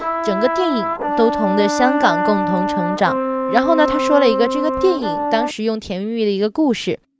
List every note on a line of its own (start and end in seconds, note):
0.00 1.00 E4
1.01 3.01 D4
3.01 5.01 C4
5.01 5.51 D4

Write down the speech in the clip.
整个电影都同的香港共同成长。然后呢，他说了一个这个电影当时用《甜蜜蜜》的一个故事，